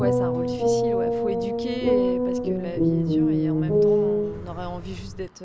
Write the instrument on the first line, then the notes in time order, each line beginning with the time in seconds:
tuba
0.00 B3
0.59 A#3
1.83 B3
2.44 F#3
2.76 E3
3.06 D#3
3.67 G#3